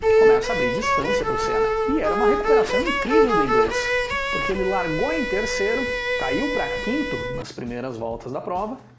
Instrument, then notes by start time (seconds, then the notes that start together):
viola
0.02 A4
0.43 B4
0.82 C#5
1.03 B4
1.23 A4
2.03 G#4
2.44 A4
2.69 B4
2.85 C#5
3.09 A4
3.28 G#4
3.47 A4
3.70 B4
4.10 C#5
4.54 B4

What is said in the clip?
Começa a abrir distância para o Senna. E era uma recuperação incrível do inglês, porque ele largou em terceiro, caiu para quinto nas primeiras voltas da prova,